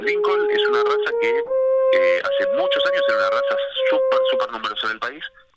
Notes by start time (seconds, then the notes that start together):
0.00 G#4
1.08 A#4
1.46 C5
2.22 C#5
3.75 C5